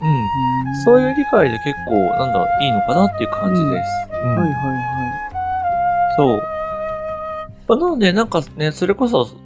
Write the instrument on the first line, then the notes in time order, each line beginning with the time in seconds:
flute
0.00 A#5
0.64 G#5
1.89 F5
3.12 D#5
3.74 F5
4.09 D#5
4.36 G#5
5.32 F#5
5.62 F5
6.25 D#5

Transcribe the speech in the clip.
うん。うんそういう理解で結構、なんだろう、いいのかなっていう感じです。うんはいはいはい。そう。まあなので、なんかね、それこそ、